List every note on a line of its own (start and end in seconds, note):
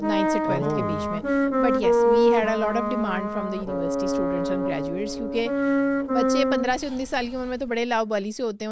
0.00 0.60 D#4
0.60 1.20 G#3
1.22 1.50 C#4
1.50 1.81 C4
1.82 2.42 A#3
2.42 3.63 G#3
3.66 5.43 C#3
5.43 6.04 C#4
6.07 6.67 C4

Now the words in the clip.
کیونکہ بچے پندرہ سے انیس سال کی عمر میں تو بڑے لاؤ بالی سے ہوتے ہیں